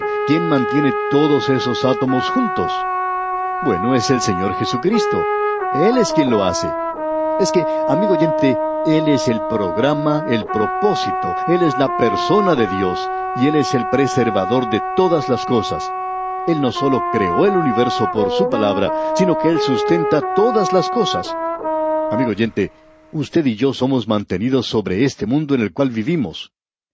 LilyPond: \new Staff \with { instrumentName = "trombone" } { \time 4/4 \tempo 4 = 86 gis'2. fis'4~ | fis'2. gis'4 | fis'8 e'16 dis'16 e'4 dis'2~ | dis'2. fis'4~ |
fis'4 f'4 fis'2~ | fis'1 | f'4 fis'4 b8 cis'8 dis'4 | gis'4 fis'4. e'8 dis'4 | }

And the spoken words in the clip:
¿Quién mantiene todos esos átomos juntos? Bueno, es el Señor Jesucristo. Él es quien lo hace. Es que, amigo oyente, Él es el programa, el propósito, Él es la persona de Dios, y Él es el preservador de todas las cosas. Él no solo creó el universo por su palabra, sino que Él sustenta todas las cosas. Amigo oyente, usted y yo somos mantenidos sobre este mundo en el cual vivimos.